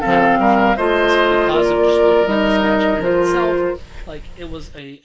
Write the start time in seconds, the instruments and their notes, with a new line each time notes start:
0.00 bassoon F3, clarinet C4, oboe A4, flute F5
0.38 bassoon G3, oboe A#4
0.75 bassoon A3, clarinet F4, oboe C5, flute D#5
1.51 bassoon A#3, oboe A#4, flute D5
2.26 bassoon G3, clarinet D#4, flute D#5
2.99 bassoon F3, clarinet F4, flute C5